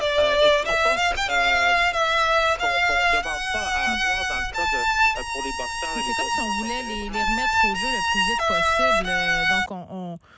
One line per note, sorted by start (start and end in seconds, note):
0.00 0.65 D5
0.65 0.96 E5
0.96 1.13 F5
1.16 1.28 G5
1.28 1.92 F5
1.92 2.57 E5
2.59 3.23 F5
3.23 4.52 F#5
4.54 5.15 A5
5.15 7.09 A#5
7.13 7.74 A5
7.74 8.38 A#5
8.39 9.03 E5
9.04 9.66 F#5